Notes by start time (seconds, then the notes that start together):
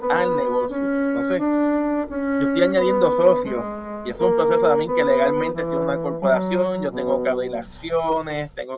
0.00 B3
0.69 C#4
1.38 D4
2.09 C#4
2.76 B3
3.44 G#3
4.18 A#3
4.86 B3
5.53 E3
6.20 F#3
6.90 B2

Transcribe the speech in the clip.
al negocio. Entonces, yo estoy añadiendo socios y es un proceso también que legalmente, si es una corporación, yo tengo que abrir acciones, tengo